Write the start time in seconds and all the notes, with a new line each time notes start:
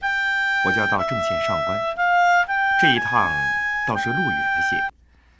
0.01 G5
0.97 E5
1.96 F5
2.47 G5
2.95 G#5
3.93 G5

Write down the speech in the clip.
我就要到正县上官，这一趟倒是路远了些，